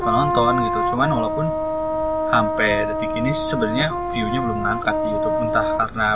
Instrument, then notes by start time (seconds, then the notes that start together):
trombone
0.00 F4
1.00 D#4
3.88 F4
4.84 D#4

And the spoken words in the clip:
penonton gitu. Cuman walaupun sampai detik ini sebenarnya viewnya belum ngangkat di YouTube. Entah karena